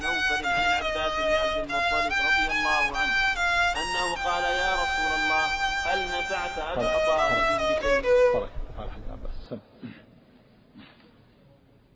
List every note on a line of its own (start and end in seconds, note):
0.00 0.42 F#5
0.43 0.81 F5
0.81 1.64 D#5
1.68 2.09 F5
2.09 2.49 G5
2.49 2.90 G#5
2.94 3.35 G5
3.36 3.75 F5
3.75 4.16 A#5
4.16 6.76 G5
6.80 7.18 D#5
7.18 7.58 E5
7.58 7.79 D#5
7.81 8.02 C#5
8.03 8.44 B4